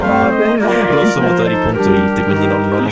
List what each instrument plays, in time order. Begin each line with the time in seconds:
0.00 double bass A3, saxophone C4, trumpet C5, clarinet F5
0.29 clarinet D#5
0.58 double bass A#3, saxophone F4, trumpet A#4, clarinet D5
1.16 double bass F3, clarinet C5
1.45 saxophone D#4, trumpet A4
1.72 double bass G3, saxophone D4, trumpet G4, clarinet A#4
2.32 double bass D#3, saxophone D#4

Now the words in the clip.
moto esatto. rossomotori.it quindi non, non,